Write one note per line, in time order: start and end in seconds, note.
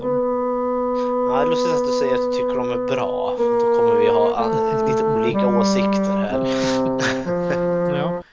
0.00 3.37 B3
3.37 4.33 A#3
4.36 5.32 A3
5.32 6.28 G3
6.28 7.24 C3
7.24 8.21 F3